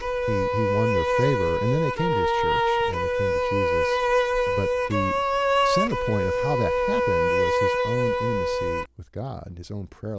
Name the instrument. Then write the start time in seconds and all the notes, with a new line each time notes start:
violin
0.00 B4
1.96 A#4
2.93 B4
4.91 C#5
5.90 B4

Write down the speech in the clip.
he, he won their favor. And then they came to his church and they came to Jesus. But the center point of how that happened was his own intimacy with God, his own prayer